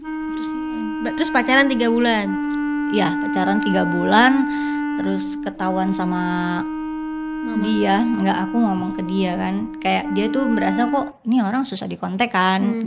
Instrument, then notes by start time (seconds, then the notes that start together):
clarinet
0.00 D#4
2.20 D4
5.54 D#4
9.99 D4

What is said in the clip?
Itu sih Terus pacaran tiga bulan. Iya pacaran tiga bulan terus ketahuan sama Mama. dia. Nggak aku ngomong ke dia kan. Kayak dia tuh berasa kok ini orang susah dikontak kan Hmm.